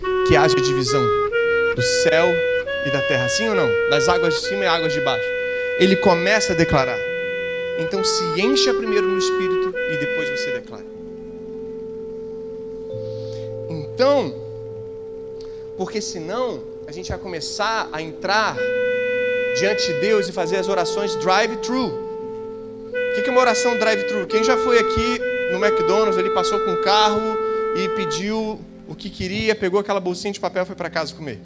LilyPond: \new Staff \with { instrumentName = "clarinet" } { \time 4/4 \tempo 4 = 68 fis'4 gis'8 ais'8 b'4 cis''4 | ais'4 b'2.~ | b'4 a'8 g'8 fis'4 b'4 | a'1~ |
a'1~ | a'4 b'2 a'4~ | a'2 b'4. a'8~ | a'8 b'8 a'2. | }